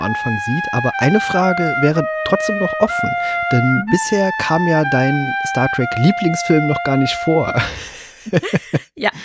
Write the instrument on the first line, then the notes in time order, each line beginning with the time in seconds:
trumpet
0.00 G#5
0.93 G5
1.42 F5
1.94 D#5
2.87 F5
3.87 A5
4.82 G5
5.79 F5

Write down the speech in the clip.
Anfang sieht, aber eine Frage wäre trotzdem noch offen, denn mhm. bisher kam ja dein Star Trek Lieblingsfilm noch gar nicht vor. ja,